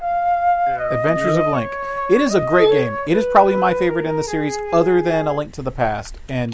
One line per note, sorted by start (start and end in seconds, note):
0.00 0.78 F5
0.78 1.54 D#5
1.54 2.28 C#5
2.28 2.67 D#5
2.69 3.08 C#5
3.12 3.88 B4
3.88 4.27 A#4
4.27 5.44 G#4